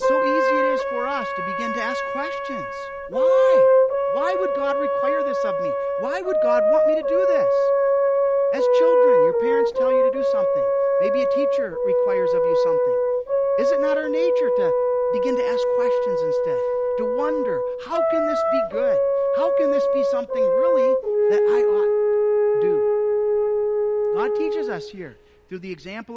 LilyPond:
\new Staff \with { instrumentName = "horn" } { \time 4/4 \tempo 4 = 77 c''4 cis''2. | c''4 cis''2. | dis''4 cis''2 b'4 | ais'8 c''8 cis''2 b'4~ |
b'4 cis''4 b'2~ | b'2. e''4 | cis''2 c''4 gis'4~ | gis'1 | }